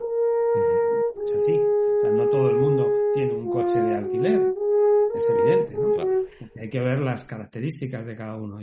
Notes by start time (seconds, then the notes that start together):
0.00 A#4
1.16 G#4
3.43 F4
4.01 F#4
4.55 G#4
5.09 A#4
5.73 G#4
5.98 F#4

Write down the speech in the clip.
Uh -huh. Es así. O sea, no todo el mundo tiene un coche de alquiler. Es evidente, ¿no? Claro. Porque hay que ver las características de cada uno.